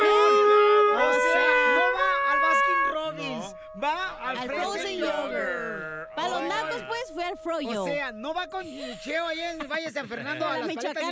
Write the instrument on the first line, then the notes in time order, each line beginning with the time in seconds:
trumpet
0.00 G#4
0.98 B4
1.97 C#5
2.91 D#5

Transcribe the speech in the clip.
¿Qué? Cuidado. O, O sea, sea- no va al Baskin Robbins, va al, Al Frozen, Frozen Yogurt. Para los Ay. nacos, pues, fui al Froyo. O sea, no va con Cheo ahí en el Valle de San Fernando A a la Michoacana.